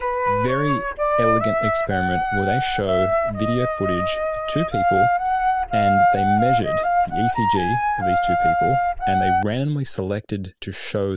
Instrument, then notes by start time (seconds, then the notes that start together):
flute
0.00 B4
0.47 C#5
0.97 D5
1.40 E5
1.88 F#5
2.85 E5
3.33 D#5
4.71 F5
5.18 F#5
5.70 F5
6.14 F#5
6.38 F5
6.62 D#5
6.83 F5
7.09 F#5
7.34 A#5
7.56 G#5
8.01 F5
8.99 F#5